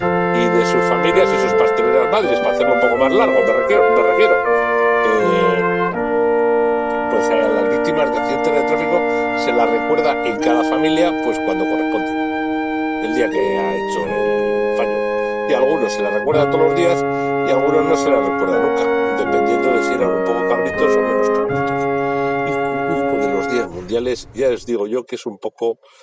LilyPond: <<
  \new Staff \with { instrumentName = "trumpet" } { \time 4/4 \tempo 4 = 81 f''2. g''8 f''8 | e''4 f''4 d''4 c''4 | ais'2. f''4~ | f''2 g''2~ |
g''2 ais''4 gis''4~ | gis''2 f''2~ | f''4 fis''4 f''4 dis''4~ | dis''4 f''2. | }
  \new Staff \with { instrumentName = "horn" } { \time 4/4 c''2. d''4 | c''2 ais'4 a'4 | ais'1~ | ais'1~ |
ais'2. c''4~ | c''2 gis'2~ | gis'4 ais'4 f'4 ais'4 | gis'1 | }
  \new Staff \with { instrumentName = "trombone" } { \time 4/4 a'2. g'4~ | g'4 f'2. | d'1~ | d'2 dis'2~ |
dis'1~ | dis'2 cis'2~ | cis'1 | c'4 cis'2. | }
  \new Staff \with { instrumentName = "tuba" } { \time 4/4 f4. g8 a4 b4 | c'8 ais8 a4 ais4 f4 | ais1~ | ais2 dis'2~ |
dis'2 g4 gis4~ | gis2 cis2 | cis'4 ais4 gis4 fis4 | gis4 cis2 cis'4 | }
>>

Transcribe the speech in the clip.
y de sus familias y sus pasteleras madres, para hacerlo un poco más largo, me refiero. Me refiero. Eh, pues a las víctimas de accidentes de tráfico se las recuerda en cada familia, pues cuando corresponde, el día que ha hecho el fallo. Y a algunos se les recuerda todos los días y a algunos no se les recuerda nunca, dependiendo de si eran un poco cabritos o menos cabritos. Y esto de los días mundiales, ya os digo yo que es un poco,